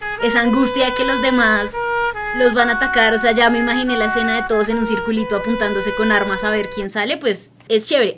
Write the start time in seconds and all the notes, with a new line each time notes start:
0.01 G#4
0.18 A#4
0.42 B4
1.73 A#4
2.14 G#4
2.56 F#4
3.44 G#4
3.86 F#4
4.51 G#4
4.68 A#4
5.15 B4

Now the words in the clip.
esa angustia de que los demás los van a atacar, o sea, ya me imaginé la escena de todos en un circulito apuntándose con armas a ver quién sale, pues es chévere.